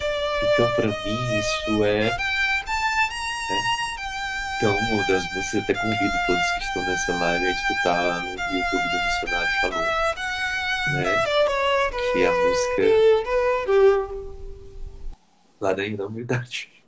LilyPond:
\new Staff \with { instrumentName = "violin" } { \time 4/4 \tempo 4 = 136 d''2 dis''2~ | dis''8 f''8 g''4 a''4 ais''4~ | ais''4 g''2.~ | g''4 f''2 g''4~ |
g''2. f''4~ | f''4 g''4 e''4 fis''4~ | fis''4 e''8 d''8 cis''4 b'4~ | b'4 a'4 b'4 g'4 | }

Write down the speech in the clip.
Então, para mim, isso é. Né? Então, uma das músicas, até convido todos que estão nessa live a escutar no YouTube do Missionário Shalom, né? Que é a música lá da humildade.